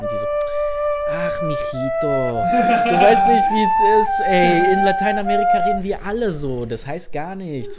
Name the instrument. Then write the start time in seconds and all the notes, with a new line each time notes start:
flute
0.00 D5
1.72 E5
2.32 F5
2.92 G5
3.48 A5
4.06 G5
5.23 F5